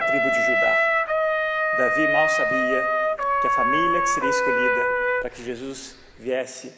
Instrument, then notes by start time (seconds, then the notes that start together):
trumpet
0.00 E5
1.07 D#5
3.18 C#5
4.21 B4